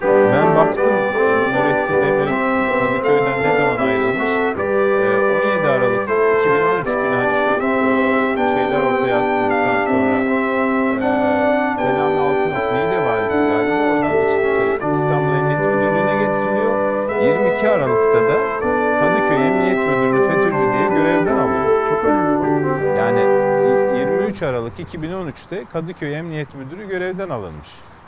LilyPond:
<<
  \new Staff \with { instrumentName = "trumpet" } { \time 4/4 \tempo 4 = 79 g'4 d''2 e''4 | f''4 e''4 d''2 | c''4 d''4 e''4 g''4~ | g''8 f''8 e''4. fis''4 g''8~ |
g''4. fis''4 e''4 d''8~ | d''2~ d''8 e''4 c''8~ | c''8 d''4 e''4 d''8 c''8 b'8 | a'4. g'2~ g'8 | }
  \new Staff \with { instrumentName = "horn" } { \time 4/4 d'4 g'2. | a'4 g'8 a'8 b'2 | a'4 g'2.~ | g'2~ g'8 d''4 g'8~ |
g'8 a'2 g'4 fis'8~ | fis'8 b'2. a'8~ | a'4 g'2.~ | g'4 fis'4 g'2 | }
  \new Staff \with { instrumentName = "trombone" } { \time 4/4 b8 a8 b8 c'8 d'8 b8 c'4~ | c'8 d'8 e'8 fis'8 g'2 | e'8 f'8 e'8 d'8 c'4 d'8 c'8 | d'4. c'4 d'4.~ |
d'8 e'4. d'4 cis'8 d'8~ | d'2~ d'8 b4 e'8~ | e'8 d'4. c'4 d'4 | e'4 d'8. c'16 b2 | }
  \new Staff \with { instrumentName = "tuba" } { \time 4/4 g8 fis8 g8 a8 b8 g8 c'8 b8 | a8 b8 c'4 g2 | a4 b4 c'4 b4~ | b4 c'2~ c'8 b8~ |
b8 cis'4 d'4 a4 d8~ | d8 g2 gis4 a8~ | a8 b4 c'4 g4 d'8 | c'8 a8 d'8 d8 g2 | }
>>